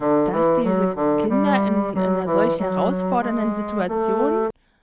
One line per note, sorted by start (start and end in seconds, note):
0.00 0.31 D3
0.31 0.63 E3
0.64 0.95 F#3
0.95 1.27 D3
1.28 1.93 G3
1.94 2.25 F#3
2.25 2.57 E3
2.58 3.20 F#3
3.20 3.85 G#3
3.88 4.50 A3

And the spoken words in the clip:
dass diese Kinder in, in einer solch herausfordernden Situation,